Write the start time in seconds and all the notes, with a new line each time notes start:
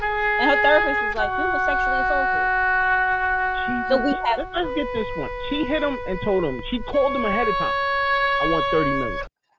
0.00 G#4
1.16 F#4
4.62 B4
6.92 C#5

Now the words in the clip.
and her therapist was like, "You were sexually assaulted." she So we have- let- let's get this one. She hit him and told him she called him ahead of time. I want 30 million.